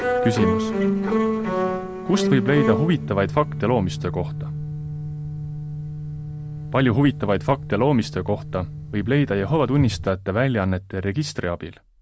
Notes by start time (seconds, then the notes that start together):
0.00 B3
0.37 A3
0.71 G3
1.09 A3
1.45 F#3
2.13 G3
2.55 A3
2.90 D3